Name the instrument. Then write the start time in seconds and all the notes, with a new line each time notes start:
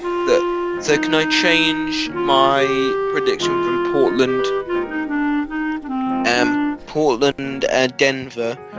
clarinet
0.00 F4
0.85 D#4
2.12 F4
2.55 G4
3.38 F4
4.23 G4
4.65 F4
4.87 D#4
5.06 D4
5.47 D#4
5.82 C4 D4
6.35 D4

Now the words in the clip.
that. So can I change my prediction from Portland, um, Portland and Denver